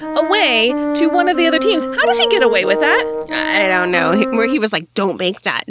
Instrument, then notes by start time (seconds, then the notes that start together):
bassoon
0.00 D#4
0.67 D4
1.32 C4
2.00 A#3
2.60 D#3
3.28 D#4
3.91 C4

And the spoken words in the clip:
away to one of the other teams. How does he get away with that? I don't know. Where he was like, "Don't make that.